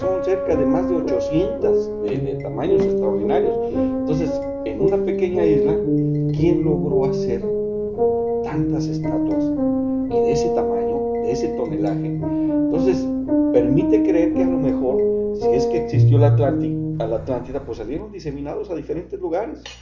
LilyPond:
\new Staff \with { instrumentName = "tuba" } { \time 4/4 \tempo 4 = 113 cis'4 c'4 cis'4 gis4 | cis4 g4 gis8 ais8 c'4 | cis'4 g4 gis4 d4 | dis8 f8 g4 gis4 ais4 |
dis4 dis'8 d'8 c'4 ais4~ | ais2 dis4 dis'8 d'8 | c'4 d'4 dis'4 c'4 | gis4 ais4 ais,4 dis4 | }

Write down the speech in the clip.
Son cerca de más de 800 de, tamaños extraordinarios. Entonces, en una pequeña isla, ¿quién logró hacer tantas estatuas? y de ese tamaño, de ese tonelaje, entonces permite creer que a lo mejor, si es que existió la, la Atlántida, pues salieron diseminados a diferentes lugares.